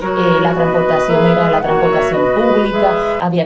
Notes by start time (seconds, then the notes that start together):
0.00 F#3 F#4 A#4 C#5
0.55 B3 B4 D#5
1.07 A#3 G#4 E5
1.37 G#3
1.60 A#3 C#5 F#5
1.66 F#4
1.90 E5
2.12 B3 B4 D#5
2.70 G#3 G#4 E5